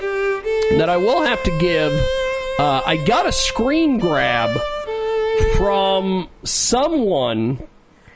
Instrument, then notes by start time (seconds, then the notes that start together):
violin
0.00 G4
0.44 A4
0.85 C5
4.00 D5
4.85 A4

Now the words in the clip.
that I will have to give, uh, I got a screen grab from someone